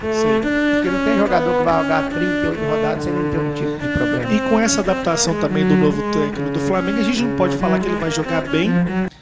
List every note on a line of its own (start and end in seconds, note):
0.01 0.43 A3
0.43 0.85 D4
0.85 1.26 C#4
1.26 1.68 B3
1.69 2.11 C#4
2.11 2.53 D4
2.55 2.95 A3
2.95 3.79 D3
3.79 4.22 D4
4.23 4.63 C4
4.63 4.84 C#4
4.87 5.07 C4
5.07 5.28 A#3
5.28 5.49 G#3
5.50 5.90 F#3
5.90 6.33 G#3
6.35 6.74 C#3
6.74 7.17 C#4
7.18 7.60 C#3
7.60 7.81 F#3
7.81 8.02 G#3
8.02 8.24 A#3
8.24 8.45 C4
8.46 8.65 C#4
8.65 8.86 F3
8.88 9.08 F#3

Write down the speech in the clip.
Sei. Porque não tem jogador que vai jogar 38 rodadas sem nem ter um tipo de problema. E com essa adaptação também do novo técnico do Flamengo, a gente não pode falar que ele vai jogar bem